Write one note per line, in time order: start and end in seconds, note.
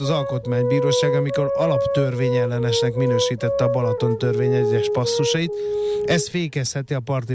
0.00 0.42 C#5
0.43 1.26 B4
1.26 2.10 C#5
2.10 2.52 B4
2.52 2.93 A#4
2.93 3.35 B4
3.38 3.79 C#5
3.79 3.98 B4
3.98 4.18 A4
4.18 5.00 G#4
5.00 5.42 A#4
5.45 6.28 G#4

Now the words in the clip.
az Alkotmánybíróság, amikor alaptörvény ellenesnek minősítette a Balaton törvény egyes passzusait. Ez fékezheti a parti